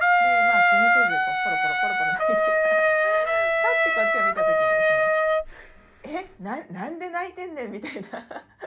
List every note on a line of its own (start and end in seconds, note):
0.00 1.09 F5
1.09 2.18 F#5
2.19 3.25 D#5
3.25 4.34 E5
4.36 5.45 D#5